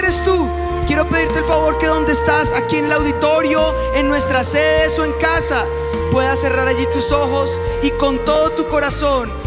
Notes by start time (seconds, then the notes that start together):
0.03 F4
1.13 A#4
3.34 C5
4.46 A#4